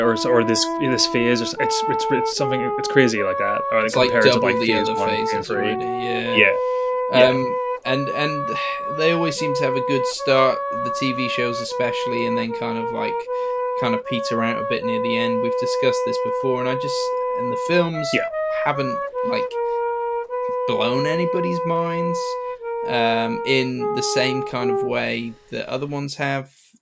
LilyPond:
\new Staff \with { instrumentName = "saxophone" } { \time 4/4 \tempo 4 = 77 e'2 a'4 gis'4 | cis''4 b'4 a'4 fis'4 | b'2 cis''2 | b'4 cis''2 b'4 |
ais'4 b'4 cis''4 b'4~ | b'2. e''8 dis''8 | cis''8 b'8 ais'4 b'2~ | b'4 ais'4. gis'4 g'8 | }